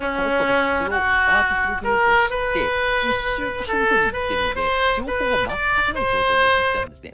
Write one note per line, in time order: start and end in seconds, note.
0.00 0.90 C#4
0.90 1.81 F#4
1.84 2.30 A#4
2.30 3.67 B4
3.67 4.12 A4
4.12 4.55 B4
4.55 5.01 C5
5.07 5.48 B4
5.48 5.94 D5
5.94 6.86 C5